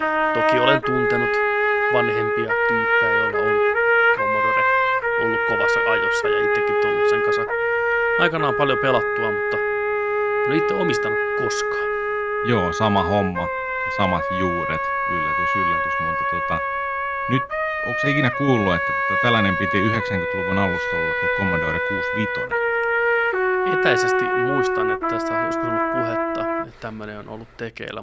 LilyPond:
\new Staff \with { instrumentName = "trumpet" } { \time 4/4 \tempo 4 = 72 dis'4 gis'2 ais'4 | gis'8 ais'8 c''4 ais'4. gis'8~ | gis'4 ais'4 gis'2~ | gis'1 |
c''4 cis''2.~ | cis''4 dis''4 cis''2 | b'2. ais'4 | fis'2 e'2 | }